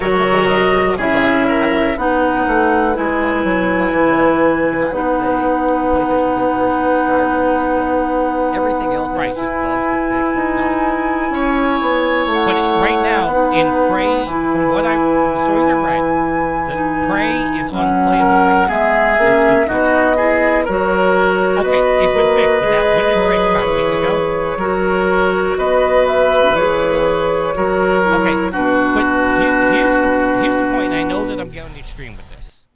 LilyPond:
<<
  \new Staff \with { instrumentName = "flute" } { \time 4/4 \tempo 4 = 61 cis''8 dis''8 e''4 fis''4 gis''4~ | gis''4 fis''2.~ | fis''4. gis''2~ gis''8~ | gis''8 fis''2 gis''4.~ |
gis''2 fis''4 e''4 | dis''4 cis''4 dis''2 | cis''2 dis''8 e''8 cis''4~ | cis''4 b'2. | }
  \new Staff \with { instrumentName = "oboe" } { \time 4/4 ais'4 gis'8 ais'8 b'2~ | b'1~ | b'2.~ b'8 cis''8~ | cis''4. b'2~ b'8~ |
b'2~ b'8 ais'8 gis'4 | fis'8 gis'8 ais'4 b'2~ | b'4 ais'4 b'2 | ais'4 fis'2. | }
  \new Staff \with { instrumentName = "clarinet" } { \time 4/4 fis'4 e'4 dis'4 e'4~ | e'4 dis'2.~ | dis'4. e'2~ e'8~ | e'4. dis'4 e'4.~ |
e'4 dis'4 cis'4 b8 cis'8 | dis'8 e'8 fis'2 gis'4~ | gis'4 fis'2 gis'4 | fis'8 e'8 d'2. | }
  \new Staff \with { instrumentName = "bassoon" } { \time 4/4 fis4 cis'4 b8 a8 gis8 fis8 | e4 b2.~ | b4. e'4 dis'4 cis'8 | b8 a4 b4 e4.~ |
e2 fis4 gis8 ais8 | b4 fis4 b8 ais8 gis8 fis8 | e4 fis4 b4 e4 | fis4 b,2. | }
>>